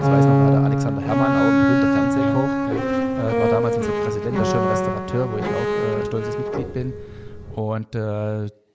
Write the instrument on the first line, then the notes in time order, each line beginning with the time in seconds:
double bass
0.00 C#3
1.08 C#4
2.76 C4
3.27 A#3
3.81 G#3
4.34 F#3
5.45 G#3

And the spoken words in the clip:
Das weiß noch, da hat der Alexander Herrmann, auch ein berühmter Fernsehkoch, ja, okay. äh, war damals unser Präsident, der schöne Restaurateur, wo ich auch äh, stolzes Mitglied bin. Und äh,